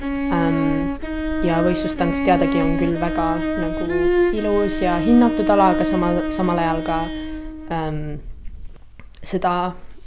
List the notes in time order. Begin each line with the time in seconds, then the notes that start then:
0.00 C#4
1.02 D#4
1.96 C#4
2.93 D#4
3.88 F4
4.35 D#4